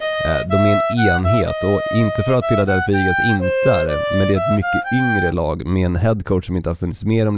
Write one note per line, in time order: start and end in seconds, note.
0.00 0.47 D#5
0.49 0.97 E5
0.97 1.21 F#5
1.23 1.45 E5
1.45 2.40 D#5
2.40 2.65 E5
2.65 2.90 F#5
2.91 3.39 G5
3.39 3.87 C5
3.87 4.34 D5
4.34 4.58 E5
4.61 4.83 F5
4.83 5.32 G5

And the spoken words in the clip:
Eh, De är en enhet och inte för att Philadelphia Eagles inte är det, men det är ett mycket yngre lag med en headcoach som inte har funnits med dem